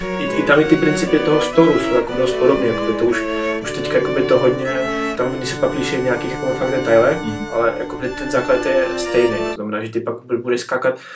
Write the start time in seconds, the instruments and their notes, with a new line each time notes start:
0.00 cello F#3, viola F#4, violin A#4 C#5
0.25 cello G#3, violin B4
0.52 cello A#3, violin C#5 F#5
0.79 cello F#3
1.05 cello B3, violin D5
1.31 violin B4
1.51 cello C#4, viola E4, violin E5
1.82 violin A#4
2.06 cello B3, viola F#4, violin B4 D5
2.29 cello A3
2.56 cello G#3, viola E4
3.09 cello A3, violin A4 C#5
3.62 cello D3, viola F#4, violin D5
4.64 cello A3, viola C#4, violin E5
5.16 cello D3, viola D4, violin F#5
8.00 cello D4, violin A5
8.53 viola F4, violin D5
8.80 cello C4
9.04 cello A#3, violin A#5
9.31 cello A3, violin A5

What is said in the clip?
i, i tam i ty principy toho storu jsou jako dost podobné, jakoby to už, už teďka jakoby to hodně, tam oni se pak liší v nějakých jakoby fakt detailech, mm. ale jakoby ten základ je stejný, to znamená, že ty pak budeš skákat